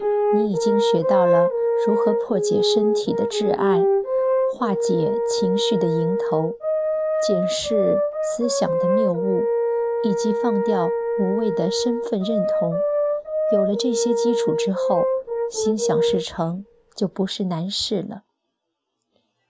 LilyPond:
\new Staff \with { instrumentName = "horn" } { \time 4/4 \tempo 4 = 118 gis'4 ais'4 c''4 ais'4~ | ais'8 gis'4. ais'8 gis'8 g'4 | c''4 ais'2.~ | ais'4 dis''2 d''4 |
dis''8 cis''8 c''4 ais'2~ | ais'1 | dis''4 d''4 dis''4 ais'4~ | ais'4 c''4 ais'8 a'8 ais'4 | }